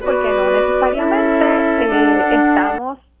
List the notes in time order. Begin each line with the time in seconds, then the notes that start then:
0.00 B3 F#4 B4 D5
0.93 C#4 E4 A4 E5
1.86 D4 F#5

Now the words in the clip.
Porque no necesariamente eh, estamos,